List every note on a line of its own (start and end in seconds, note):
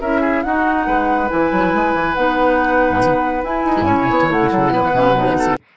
0.00 0.43 C#4
0.00 0.46 E4
0.00 0.21 A#4
0.00 0.43 E5
0.21 0.42 G#4
0.43 0.86 D#4
0.43 1.28 D#4
0.43 0.86 F#4
0.43 1.28 F#5
0.86 1.29 G#3
0.86 3.86 B4
1.28 1.51 E3
1.28 2.13 E4
1.28 2.14 G#5
1.51 1.72 F#3
1.75 1.94 G#3
1.94 2.15 E3
2.14 3.43 B3
2.14 3.43 D#4
2.14 3.42 F#5
3.43 3.64 E4
3.43 4.92 E4
3.43 4.30 G#5
3.64 3.85 D#4
3.85 4.06 C#4
3.85 4.50 C#5
4.10 4.29 B3
4.29 4.50 A3
4.29 5.57 F#5
4.50 4.70 F#3
4.50 4.72 A4
4.70 5.13 B3
4.70 5.36 B4
4.92 5.14 C#4
5.14 5.57 B2
5.14 5.57 D#4
5.38 5.57 A4